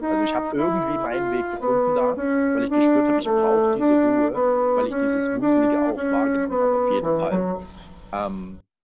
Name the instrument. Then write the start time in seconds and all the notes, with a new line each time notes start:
bassoon
0.00 D#4
0.57 E4
1.10 F4
1.60 B3
2.16 C#4
2.69 D4
3.24 A3
3.77 D4
4.33 B3
4.89 C#4
5.40 D4
5.95 C#4
6.49 B3
7.01 E3
7.30 F#3